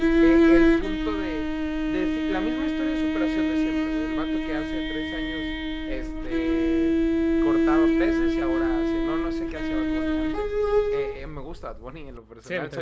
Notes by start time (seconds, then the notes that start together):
0.00 E4
0.81 D#4
6.29 E4
9.53 D#4
10.33 G#4